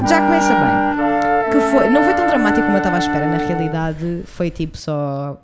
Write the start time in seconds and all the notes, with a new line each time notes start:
0.00 G3 D4 A#4 G5
0.95 D3 A4 F5
1.42 A3 C#4 E5
1.89 D3 D4 F5
2.37 F#5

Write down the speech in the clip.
já começa bem. Que foi, não foi tão dramático como eu estava à espera, na realidade foi tipo só.